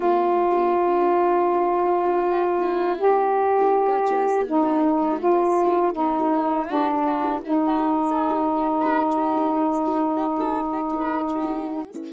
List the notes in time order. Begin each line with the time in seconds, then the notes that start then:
0.00 F4
2.98 G4
4.46 D#4
5.19 F4
5.92 D#4
6.66 D4
7.42 D#4